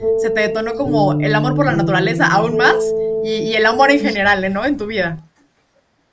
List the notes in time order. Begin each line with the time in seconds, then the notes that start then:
0.00 A3
0.84 D3
1.68 E3
2.49 A3